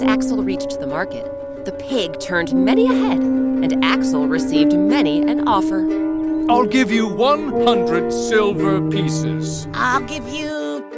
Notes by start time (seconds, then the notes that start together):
0.00 C4
0.50 C#4
2.50 C4
4.50 D4
5.51 D#4
6.50 G#3
7.51 A#3
8.51 D#3